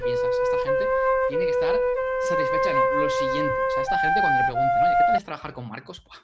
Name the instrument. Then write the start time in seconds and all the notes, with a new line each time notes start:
flute
0.00 B4
0.66 C5
1.31 B4
1.95 C5
3.86 G5
4.54 F5